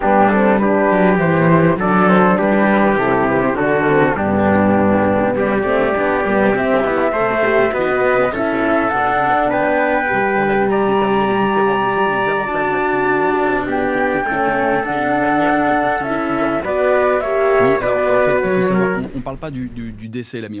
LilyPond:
<<
  \new Staff \with { instrumentName = "flute" } { \time 4/4 \tempo 4 = 101 g'8 a'8 b'4 c''4 d''8 c''8 | b'4 a'8 b'16 c''16 a'4 g'4~ | g'4 d''2 e''4~ | e''4 dis''4 e''4 fis''4 |
g''2 ais''2~ | ais''4 a''2 g''4~ | g''4 fis''2 e''4 | d''4 e''4 d''4 cis''4 | }
  \new Staff \with { instrumentName = "trumpet" } { \time 4/4 d'4 g'2 a'4 | g'2 fis'4 d'4~ | d'4 g'2. | c''4 b'4 a'2 |
b'2 d''2~ | d''2. g'4 | a'1 | b'4 cis''4 b'4. ais'8 | }
  \new Staff \with { instrumentName = "horn" } { \time 4/4 b8 c'8 d'4 e'4 d'4~ | d'4 e'4 d'8 c'8 b4~ | b4. c'8 d'8 b8 c'8 e'8 | a'8 g'8 fis'4 e'4 d'4~ |
d'4 g'2.~ | g'4 fis'2 b4 | cis'4 d'2 e'4 | fis'4 g'4 fis'2 | }
  \new Staff \with { instrumentName = "cello" } { \time 4/4 g4. fis8 e4 fis4 | g4 c4 d4 g,4~ | g,4 g8 a8 b8 g8 c'8 b8 | a4 b4 cis'4 d'4 |
b4 g2.~ | g4 d'2. | a4 d'2 cis'4 | b4 ais4 b4 fis4 | }
>>